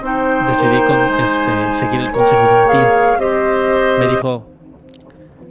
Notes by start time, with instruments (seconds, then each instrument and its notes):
0.00 bassoon C4, clarinet D#4, oboe C5, flute G5
0.57 bassoon A#3
1.08 bassoon G#3, flute G#5
2.12 bassoon A#3, clarinet A#4, oboe C#5
2.18 flute G5
2.66 clarinet G#4, flute F5
3.17 bassoon C4, clarinet G4, oboe C5, flute D#5